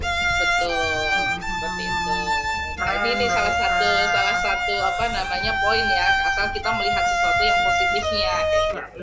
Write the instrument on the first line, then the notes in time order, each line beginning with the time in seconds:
violin
0.02 F5
0.68 G5
1.41 A5
2.77 F5
5.23 G5
6.62 F5
8.02 D#5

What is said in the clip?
betul hmm. seperti itu Nah, ini nih salah satu salah satu apa namanya poin ya, asal kita melihat sesuatu yang positifnya kayak ya, gitu.